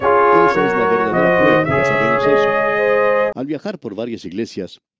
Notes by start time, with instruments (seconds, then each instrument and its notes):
0.00 tuba C#4, trombone F4, horn G#4, trumpet C#5
0.53 tuba F#3, trombone F#4, horn A#4
1.10 tuba F3, horn C5, trumpet D#5
1.38 tuba D#3
1.64 tuba C#3, trombone G#4, horn C#5, trumpet E5
2.21 tuba G#3, trumpet D#5
2.77 horn C5